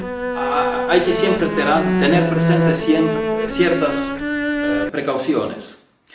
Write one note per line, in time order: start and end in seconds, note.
0.00 1.04 B3
1.04 1.39 A3
1.42 1.74 G#3
1.74 2.09 F#3
2.12 2.79 E3
2.79 3.49 A3
3.49 4.18 C#4
4.19 4.89 D4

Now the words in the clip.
hay que siempre tener presentes siempre, ciertas eh, precauciones.